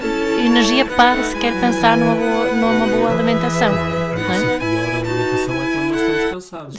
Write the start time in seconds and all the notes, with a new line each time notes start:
0.00 C#4 E4 A4 A5
0.43 A3 C#5
0.88 B3 D#4 B4 F#5
1.10 A3
1.33 G#3 E4 G#5
1.53 F#3
1.79 E3
2.19 B3 F#5
2.63 B2 D#4
3.09 E3 G#4 E5
4.15 B3 D#4 F#5
4.59 E4 G#5
5.04 D#4 F#4 A5
5.48 E4 G#5
5.93 A4 F#5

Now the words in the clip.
energia para sequer pensar numa boa, numa boa Cla- alimentação. Claro, a nossa pior alimentação é quando nós estamos cansados, é?